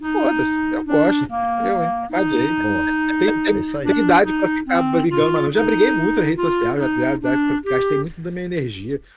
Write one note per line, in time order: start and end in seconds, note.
0.00 0.85 D#4
0.85 1.27 D4
1.29 2.10 A#3
2.10 3.79 D#4
3.82 4.21 D4
4.21 4.63 D#4
4.64 5.06 C4
5.08 5.50 F4
5.52 6.34 D#4
6.34 6.75 F4
6.75 7.17 D#4
7.20 7.62 D4
7.63 8.05 G4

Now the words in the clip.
Foda-se, eu gosto. Eu, hein? Paguei. Boa. Tem, tem, é tem idade para ficar brigando, mas não. Já briguei muito na rede social, já, já, já, gastei muito da minha energia.